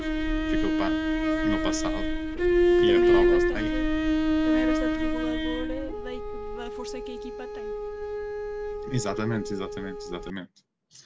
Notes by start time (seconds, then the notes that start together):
0.00 D#4
2.38 F4
3.55 D#4
5.89 G#4